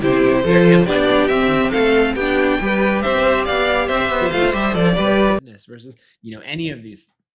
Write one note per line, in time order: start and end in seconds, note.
0.00 0.44 C3
0.00 0.43 E4
0.00 0.44 G4
0.00 0.85 C5
0.44 0.86 F3
0.44 0.87 F4
0.44 0.86 A4
0.85 1.29 B3
0.85 1.30 D4
0.85 1.70 G4
0.85 1.27 D5
1.27 1.72 C4
1.27 2.17 C4
1.27 1.71 E5
1.70 2.15 A3
1.70 2.14 A4
1.70 2.14 F5
2.15 2.58 B3
2.15 2.61 D4
2.15 2.58 G4
2.15 3.01 G5
2.61 3.04 G3
2.61 4.33 G4
2.61 3.02 B4
3.01 3.48 C4
3.01 3.45 C5
3.01 3.44 E5
3.45 3.89 B3
3.45 3.86 D5
3.45 3.88 F5
3.86 4.09 C4
3.86 4.94 C5
3.86 4.31 E5
4.09 4.31 B3
4.31 4.54 A3
4.31 4.52 F4
4.31 4.52 F5
4.52 4.75 G3
4.52 4.73 G4
4.52 4.74 E5
4.73 4.96 F3
4.73 4.95 A4
4.73 5.39 D5
4.95 5.39 G3
4.95 5.39 G4
4.95 5.38 B4